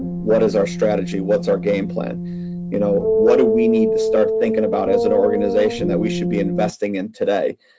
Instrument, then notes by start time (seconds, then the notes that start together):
tuba
0.00 F3
3.00 A3
4.86 A#3
5.79 F3